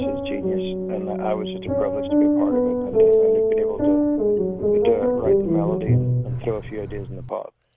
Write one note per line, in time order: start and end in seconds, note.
0.00 0.41 C#4
0.41 1.67 F#3
1.67 2.09 C#4
2.09 2.50 D4
2.50 2.92 B3
2.93 3.77 A3
3.79 4.18 D4
4.18 4.38 G#3
4.38 4.58 F#3
4.61 4.82 G#3
4.82 5.01 A#3
5.01 5.22 B3
5.24 5.45 G3
5.45 5.65 E3
5.65 5.86 F#3
5.87 6.29 B2